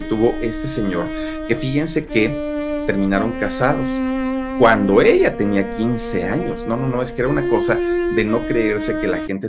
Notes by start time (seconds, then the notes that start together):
0.00 D#4
2.08 D4
3.11 C4
5.18 A#3
7.26 F4
8.26 D#4